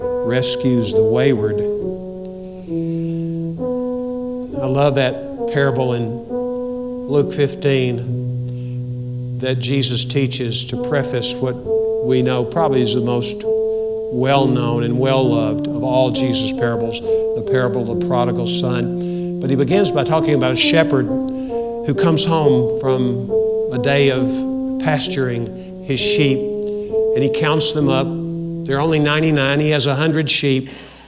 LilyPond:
\new Staff \with { instrumentName = "tuba" } { \time 4/4 \tempo 4 = 67 b4 a8 gis8 fis4 e4 | b4 cis'4 ais4 b4 | fis4 b,2. | b4 a4 gis4 a4 |
d4 d'4 c'8 ais8 a8 g8 | f2 f'8 e'8 d'8 c'8 | ais8 g8 a8 g8 a8 b8 c'4 | fis4 gis4 a4 e4 | }